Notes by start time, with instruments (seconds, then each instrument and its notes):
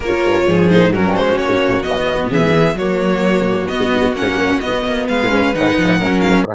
0.00 cello A#3, viola F4, violin A#4 C#5
0.47 cello F3, violin G#4
0.69 viola D#4, violin C5
0.91 cello F#3, viola C#4, violin F#4 A#4
1.15 cello G#3, violin C5
1.38 cello A#3, violin C#5
1.82 viola B3, cello B3, violin D#5
2.30 cello E3, violin G#4 E5
2.74 cello F#3, violin F#4 C#5
2.80 viola A#3
3.67 viola B3, cello B3, violin D#5
4.12 cello A#3, viola C#4, violin F#5
4.60 cello B3, viola B3, violin D#5
4.84 cello A#3
5.07 cello G#3, violin B4 F5
5.29 viola C#4
5.54 cello D#3, viola D#4, violin F#5
5.78 cello F3
5.98 cello F#3, viola C#4, violin A#4
6.20 violin F5